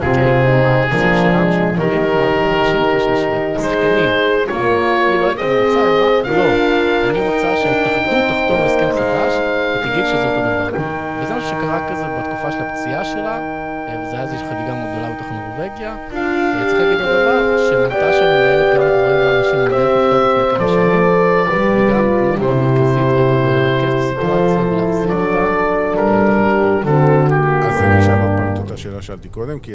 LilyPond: <<
  \new Staff \with { instrumentName = "oboe" } { \time 4/4 \tempo 4 = 67 gis'2 ais'2 | c''4 cis''4 dis''4 f''4 | g''2 f''2 | g''1~ |
g''2 f''2 | g''4 f''4 e''4 d''4~ | d''4 c''2. | d''4 ais'4 a'8 g'4. | }
  \new Staff \with { instrumentName = "horn" } { \time 4/4 f'8 dis'8 d'4 g'2 | gis'4 ais'4 c''4 ais'4~ | ais'4 c''2 ais'4~ | ais'1~ |
ais'2. c''4 | d''2 c''2 | b'4 g'2 a'4~ | a'4. g'8 fis'4 d'4 | }
  \new Staff \with { instrumentName = "horn" } { \time 4/4 c'4 ais8 gis8 dis'2~ | dis'4 f'4 gis'4 f'4 | dis'2. d'4 | dis'1~ |
dis'2 f'8 g'8 gis'4 | g'2. a'4 | g'8 f'8 e'2 f'8 e'8 | d'2 c'8 ais4. | }
  \new Staff \with { instrumentName = "double bass" } { \time 4/4 c4 f4 dis2 | gis4 ais4 c'4 d'4 | dis'8 d'8 c'8 ais8 gis4 ais4 | dis1 |
dis'2 d'4 c'4 | b2 c'4 f4 | g4 c2 f4 | fis4 g4 d4 g,4 | }
>>